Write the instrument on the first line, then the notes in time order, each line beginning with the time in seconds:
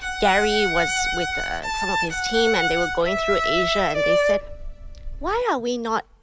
violin
0.00 F#5
1.63 A5
2.10 F#5
3.05 E5
3.94 D5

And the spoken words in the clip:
Gary was with uh, some of his team, and they were going through Asia, and they said, "Why are we not